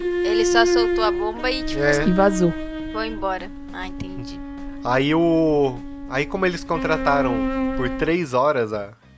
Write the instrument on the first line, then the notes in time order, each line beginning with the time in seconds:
viola
0.00 F4
1.37 D#4
3.37 C#4
6.72 C4